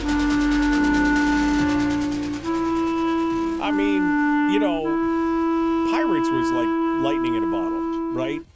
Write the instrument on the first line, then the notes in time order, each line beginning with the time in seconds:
clarinet
0.00 D4
2.42 E4
3.61 D4
4.81 E4